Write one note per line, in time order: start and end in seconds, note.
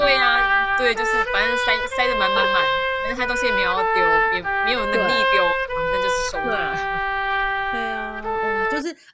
0.00 0.94 G4
0.95 1.25 A4
1.25 1.89 B4
1.90 3.17 C5
3.17 3.76 B4
3.76 4.39 A4
4.43 4.75 G4
4.75 5.68 C5
5.68 6.31 B4
6.33 8.22 G4
8.23 8.82 A4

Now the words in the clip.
对呀、啊，对，就是反正塞塞的满满满，反正他东西也没有要丢，也没有能力丢，那就是收纳。对啊，哇，就是